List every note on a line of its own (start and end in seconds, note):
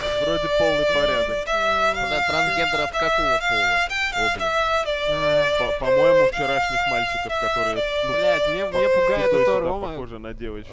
0.00 1.45 D5
1.46 1.94 E5
1.94 2.91 F5
2.93 3.40 E5
3.40 3.88 F5
3.89 4.12 G5
4.12 4.36 F5
4.39 4.85 E5
4.85 5.82 D5
5.84 6.32 C5
6.32 7.28 F5
7.29 7.75 E5
7.75 8.71 D5
8.71 9.18 C5
9.18 9.66 B4